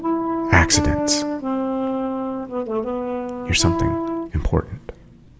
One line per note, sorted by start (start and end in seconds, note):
0.00 0.70 E4
0.70 1.40 D4
1.40 2.47 C4
2.48 2.66 B3
2.66 2.83 A3
2.83 3.55 B3
3.56 4.28 E4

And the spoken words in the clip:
accidents. You're something important.